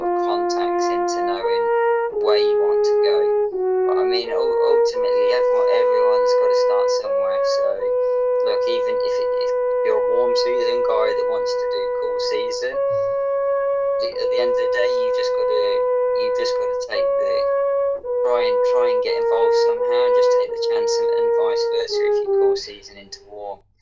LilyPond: \new Staff \with { instrumentName = "horn" } { \time 4/4 \tempo 4 = 85 f'2 ais'4 gis'4~ | gis'4 fis'4 ais'4 b'4~ | b'2 cis''4 b'4~ | b'1~ |
b'2 cis''2 | b'1 | cis''4. b'4. ais'4 | b'4 ais'2 gis'8 g'8 | }